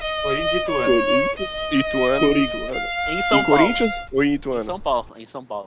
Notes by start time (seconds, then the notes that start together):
0.00 D#5
0.67 C#5
1.36 D#5
2.72 F5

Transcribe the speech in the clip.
Corinthians e Ituano. Corinthians, Ituano, Corinthians. Ituano. Em São em Paulo. Corinthians ou em Em Ituano? São Paulo, em São Paulo.